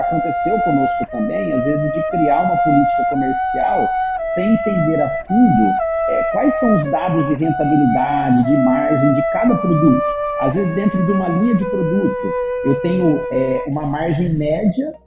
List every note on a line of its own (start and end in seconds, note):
0.00 1.05 F5
1.08 2.10 D#5
2.10 3.13 F5
3.13 4.17 F#5
4.17 5.22 E5
5.27 5.79 F#5
5.79 6.31 E5
6.31 6.83 D#5
6.84 7.36 C#5
7.41 8.43 F#5
8.43 9.48 E5
9.48 10.53 D5
10.55 11.60 C#5
11.60 13.70 B4